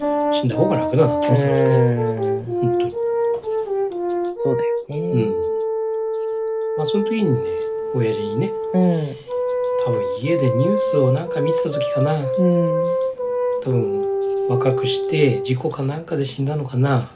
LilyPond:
\new Staff \with { instrumentName = "horn" } { \time 4/4 \tempo 4 = 123 d'4 dis'4 d'4 ais'4 | a'8 g'8 f'4 ais'4 a'8 g'8 | f'4 ais'4 a'2~ | a'1~ |
a'2. b'4~ | b'4 c''2 b'4 | d''4 c''2 b'4 | g'1 | }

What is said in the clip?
死んだ方が楽だなとう思ってたね。ん本当に。そうだよねうん。まあ、その時にね、親父にね、うん多分家でニュースをなんか見てた時かな。うん多分若くして事故かなんかで死んだのかな。